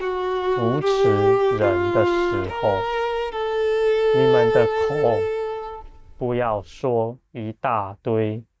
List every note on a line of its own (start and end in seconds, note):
0.00 0.81 F#4
0.81 1.61 G4
1.61 2.45 F4
2.48 3.31 A#4
3.31 5.81 A4